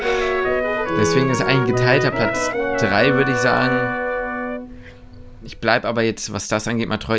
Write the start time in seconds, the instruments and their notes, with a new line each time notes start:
0.00 tuba A#3, horn F#4, oboe C#5, trumpet F#5
0.20 trumpet E5
0.43 tuba B3, trumpet D#5
0.63 horn G#4, oboe B4
0.76 horn A4
0.85 tuba E3, horn G#4, trumpet C#5
1.28 tuba F#3, horn F#4, oboe A#4
1.67 tuba B2, oboe B4, trumpet D#5
2.10 tuba C#4, horn E4, oboe A#4, trumpet E5
2.31 tuba B3, horn D#4, oboe B4
2.51 tuba A#3, horn C#4, trumpet F#5
2.58 oboe F#4
2.74 trumpet E5
2.95 horn B3, tuba B3, trumpet D5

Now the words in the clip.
Deswegen ist eigentlich ein geteilter Platz 3, würde ich sagen. Ich bleibe aber jetzt, was das angeht, mal treu.